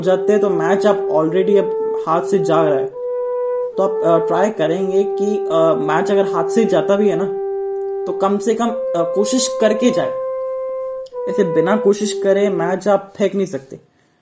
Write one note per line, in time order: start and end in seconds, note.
0.00 1.23 G4
1.24 2.06 A4
2.09 2.91 G4
2.91 3.72 B4
3.72 4.54 A4
4.54 8.65 G4
8.65 11.11 C5
11.11 11.94 B4
11.97 12.79 G4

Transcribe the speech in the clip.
जाते हैं तो मैच आप ऑलरेडी अब हाथ से जा रहा है। तो आप ट्राई करेंगे कि मैच अगर हाथ से जाता भी है ना तो कम से कम कोशिश करके जाए। ऐसे बिना कोशिश करे मैच आप फेंक नहीं सकते।